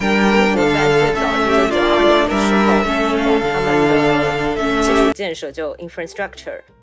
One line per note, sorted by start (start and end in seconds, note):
0.00 0.57 G3
0.00 1.15 D4
0.00 0.55 A#4
0.00 0.56 G5
0.55 1.14 D3
0.55 1.40 A4
0.55 1.13 F5
1.14 1.71 A3
1.14 1.71 C#4
1.14 1.70 E5
1.45 1.69 G4
1.69 2.00 A#3
1.69 2.85 D4
1.69 2.26 F4
1.69 2.27 D5
2.01 2.30 A3
2.27 2.84 G3
2.27 2.84 A#4
2.27 3.16 E5
2.84 3.41 A3
2.84 3.42 C#4
2.84 4.86 A4
3.16 4.55 F5
3.42 4.56 D3
3.42 4.57 D4
4.55 5.12 A3
4.55 5.12 C#4
4.55 5.12 E5
4.86 5.12 G4